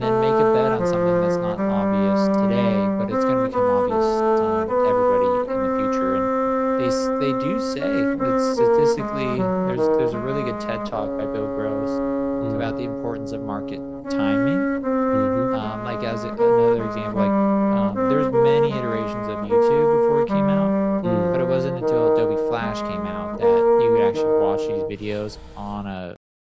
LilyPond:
\new Staff \with { instrumentName = "bassoon" } { \time 4/4 \tempo 4 = 77 a4 f4 g2 | c'8 b8 a4 b4 c'4~ | c'2 cis'8 c'8 ais8 gis8 | fis8 dis8 gis4 cis2~ |
cis2 cis'4 c'4 | gis4 ais8 gis8 g4 c'8 ais8 | gis4 ais4 g4 f4 | dis4 gis4 ais4 dis4 | }